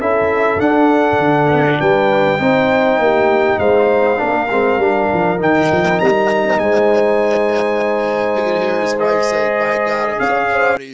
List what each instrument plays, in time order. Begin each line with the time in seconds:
0.00 tuba C#4, trombone E4, horn A4, trumpet E5
0.58 trombone D4, tuba D4, trumpet F#5
1.19 tuba D3
1.80 tuba G3, horn B4, trumpet G5
2.39 tuba C4, trombone D#4, horn C5
2.98 tuba A#3, horn G4
3.58 tuba G#3, horn C5, trumpet F5
4.16 tuba A#3, trombone D4, horn A#4
4.50 tuba G#3, trombone C4
4.78 tuba G3, trombone D4
5.13 tuba F3
5.37 tuba D#3, trombone D#4, trumpet G5
5.72 tuba F3
5.99 tuba G3, trumpet A#5
6.58 tuba G#3, horn C5, trumpet G#5
8.99 trombone G#4, trumpet D#5
10.19 tuba C#4, horn C#5, trumpet F5
10.52 horn C5